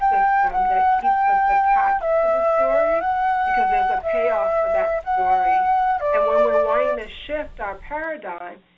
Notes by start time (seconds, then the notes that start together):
0.00 G5
0.51 F#5
1.02 G5
2.00 E5
3.00 F#5
4.02 E5
5.03 F#5
6.00 D5